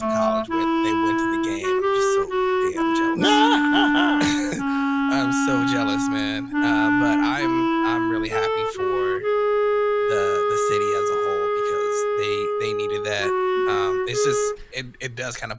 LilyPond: \new Staff \with { instrumentName = "clarinet" } { \time 4/4 \tempo 4 = 132 a4 e'2~ e'8 fis'8 | g'4 fis'4 e'4 d'4~ | d'2 cis'2~ | cis'2~ cis'16 d'4.~ d'16~ |
d'16 e'2 a'4 fis'8.~ | fis'16 gis'2.~ gis'8.~ | gis'1~ | gis'4 fis'2 gis'4 | }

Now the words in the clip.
to college with. They went to the game and I'm just so damn jealous. I'm so jealous, man. Uh, but I'm I'm really happy for the the city as a whole because they they needed that. Um, it's just it it does kind of